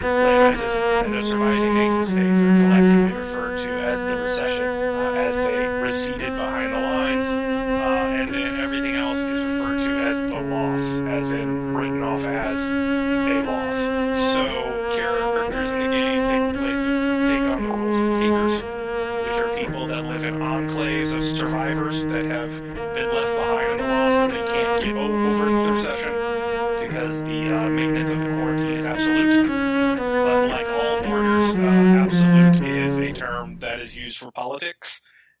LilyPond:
\new Staff \with { instrumentName = "cello" } { \time 4/4 \tempo 4 = 58 b8 ais8 gis4 fis4 b4~ | b2 c'2 | cis'2 cis2 | cis'4 c'4 ais4 c'4 |
cis'4 gis4 ais4 dis4~ | dis2 ais4 c'8 ais8 | gis4 ais4 dis2 | dis'8 cis'8 b8 ais8 gis8 fis8 f8 cis8 | }